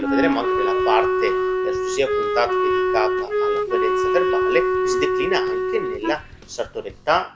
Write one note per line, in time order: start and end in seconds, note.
0.00 0.40 C#4
0.40 2.02 F#4
2.03 2.43 G#4
2.45 3.26 F#4
3.27 3.67 G#4
3.67 6.00 F#4
6.01 6.11 E4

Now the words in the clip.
lo vedremo anche nella parte della successiva puntata dedicata alla coerenza verbale, mm. si declina anche nella sartorialità,